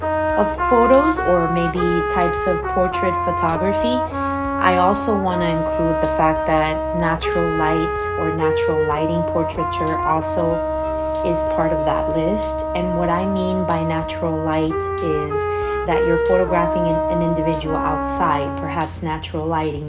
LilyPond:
\new Staff \with { instrumentName = "trombone" } { \time 4/4 \tempo 4 = 102 dis'4 f'4 fis'4 gis'4~ | gis'8 fis'8 f'4 dis'4 cis'4~ | cis'4 dis'2.~ | dis'16 gis'2 ais'4 dis'8.~ |
dis'16 f'4 dis'2~ dis'8.~ | dis'1~ | dis'4 g'4 gis'4 ais'4 | dis'2 cis'2 | }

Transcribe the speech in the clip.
of photos, or maybe types of portrait photography. I also want to include the fact that natural light or natural lighting portraiture also is part of that list. And what I mean by natural light is that you're photographing an, an, individual outside, perhaps natural lighting.